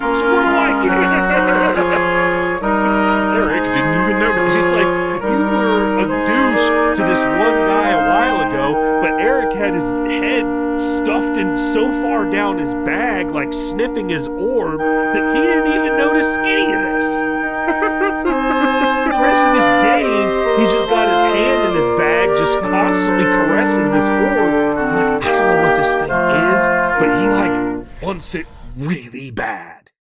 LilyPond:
<<
  \new Staff \with { instrumentName = "flute" } { \time 4/4 \tempo 4 = 69 ais'4. c''8 cis''4 dis''4 | c''4 cis''4 ais'4 c''8 d''8 | dis''4 f''8 g''16 gis''16 g''4 f''4~ | f''1~ |
f''4 g''2.~ | g''4 gis''4 g''8 f''8 dis''4 | f''8 dis''8 d''4. c''8 ais'4 | a'4 g'4 c''4 ais'4 | }
  \new Staff \with { instrumentName = "oboe" } { \time 4/4 f'4 fis'4 gis'4 ais'4 | gis'2 ais'4 gis'4 | g'4 c''4 ais'2~ | ais'1~ |
ais'1~ | ais'4 c''4 d''4 c''4~ | c''4. ais'8 a'4. g'8~ | g'8 fis'8 g'4 f'2 | }
  \new Staff \with { instrumentName = "clarinet" } { \time 4/4 cis'4. dis'8 f'4 dis'4~ | dis'4 f'4 dis'2~ | dis'2. d'4~ | d'1~ |
d'4 dis'2.~ | dis'2 d'4 g'4 | f'4. g'8 d'2~ | d'8 c'8 ais4 a4 d'4 | }
  \new Staff \with { instrumentName = "bassoon" } { \time 4/4 ais8 gis8 fis4 f4 g4 | gis4 f4 g4 gis8 ais8 | c'8 ais8 gis4 dis4 ais4~ | ais1~ |
ais4 dis2. | dis'4 c'4 b4 c'8 ais8 | a4 ais4 fis4 g4 | d4 dis4 f4 ais,4 | }
>>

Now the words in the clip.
So what do I care? Erik didn't even notice. It's like you were a douche to this one guy a while ago, but Erik had his head stuffed in so far down his bag, like sniffing his orb, that he didn't even notice any of this. For the rest of this game, he's just got his hand in his bag, just constantly caressing this orb. I'm like, I don't know what this thing is, but he like wants it really bad.